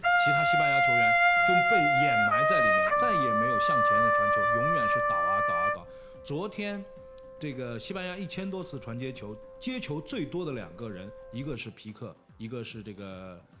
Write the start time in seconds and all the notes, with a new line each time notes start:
0.03 F5
2.30 D#5
2.90 D5
5.77 C5